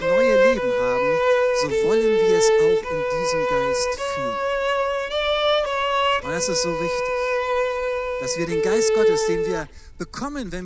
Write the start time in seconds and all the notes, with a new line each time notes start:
0.00 C5
0.55 B4
1.69 A4
2.83 B4
3.97 C#5
5.10 D5
5.64 C#5
6.22 B4
8.49 A4